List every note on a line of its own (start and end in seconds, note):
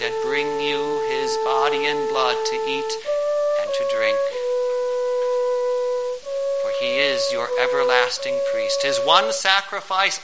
0.00 3.03 A4
3.04 3.66 D5
3.66 4.30 C#5
4.31 6.22 B4
6.22 7.47 C#5
7.47 8.10 B4
8.16 9.40 C#5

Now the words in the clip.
that bring you his body and blood to eat and to drink. For he is your everlasting priest. His one sacrifice